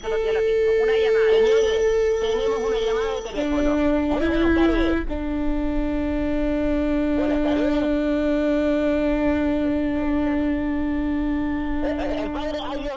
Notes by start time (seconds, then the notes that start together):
0.03 A4
3.35 D4
4.20 E4
5.09 D4